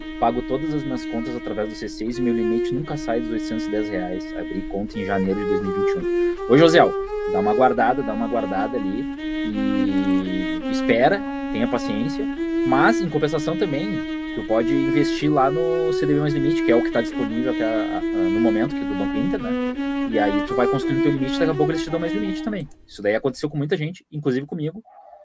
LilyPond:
\new Staff \with { instrumentName = "viola" } { \time 4/4 \tempo 4 = 85 dis'2. f'4 | dis'2. ais'8 gis'8 | g'8 f'8 g'4 gis'4 cis'4~ | cis'4 dis'8 c'8 cis'8 dis'8 c'8 cis'8~ |
cis'4. e'4 dis'4.~ | dis'8 e'4 fis'4. e'4 | dis'16 cis'16 dis'4 e'4 cis'4 b8 | cis'8 d'8 g'8 e'8 cis'8 fis'16 e'16 dis'4 | }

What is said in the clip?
pago todas as minhas contas através do C6 e meu limite nunca sai dos 810 reais. Abri conta em janeiro de 2021. Ô, Josiel, dá uma guardada, dá uma guardada ali e espera, tenha paciência, mas em compensação também, tu pode investir lá no CDB mais limite, que é o que está disponível até a, a, no momento que é do Banco Inter, né? E aí tu vai construindo teu limite, daqui a pouco eles te dão mais limite também. Isso daí aconteceu com muita gente, inclusive comigo.